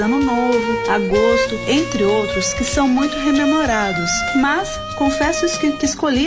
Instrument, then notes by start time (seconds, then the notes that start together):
violin
0.01 A#4
1.11 C5
1.46 C#5
2.95 D#5
3.69 F5
4.44 D#5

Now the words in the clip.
Ano Novo, Agosto, entre outros, que são muito rememorados mas confesso que, que escolhi